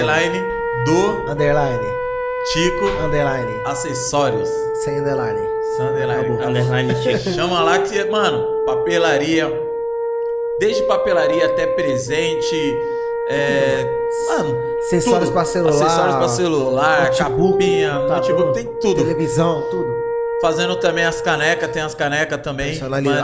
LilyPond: \new Staff \with { instrumentName = "horn" } { \time 4/4 \tempo 4 = 87 ais'2 b'2~ | b'2 a'2~ | a'2~ a'8 f'8 g'8 a'8~ | a'4. ais'2 c''8~ |
c''4. ais'2~ ais'8~ | ais'1 | c''4 g'4 c''4 ais'4~ | ais'1 | }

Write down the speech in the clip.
underline do underline. Tico Underline. Acessórios. Sem underline. Underline. Acabou. Underline Tico. Chama lá que, mano, papelaria. Desde papelaria até presente. É, mano, Acessórios pra celular. Acessórios pra celular, notebook, capinha, notebook, tem tudo. Televisão, tudo. Fazendo também as canecas, tem as canecas também, Personalizado.